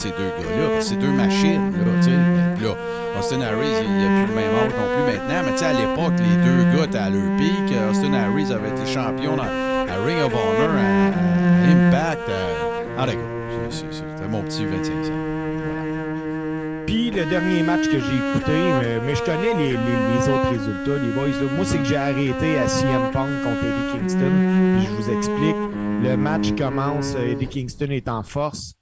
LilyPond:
\new Staff \with { instrumentName = "cello" } { \time 4/4 \tempo 4 = 70 ais8 a8 g4 f4 ais4 | a8 g8 a8 b8 c'4 f4 | g2 c4 c'8 ais8 | a8 g8 f4 ais4 ais,4 |
dis1 | dis'4 cis'8 c'8 ais4 c'4 | cis'2 c'4 cis'4 | fis4 gis4 gis,4 cis4 | }